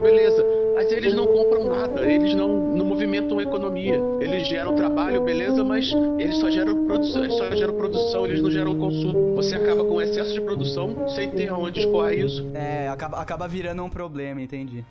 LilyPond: \new Staff \with { instrumentName = "tuba" } { \time 4/4 \tempo 4 = 148 a2~ a8 gis8 a4 | b8. cis'16 d'2.~ | d'8 cis'4 b4 cis'4 d'8~ | d'8 b4 c'4 d'4 dis'8~ |
dis'4 d'8 c'8 ais8 gis4 ais8~ | ais8 dis2 g4 gis8~ | gis2 cis4 cis'4 | fis4 gis4 cis2 | }